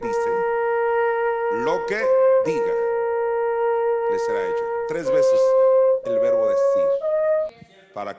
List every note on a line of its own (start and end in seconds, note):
0.01 1.98 A#4
1.99 2.44 C5
2.44 5.03 A#4
5.03 6.02 C5
6.03 7.01 C#5
7.01 7.49 D#5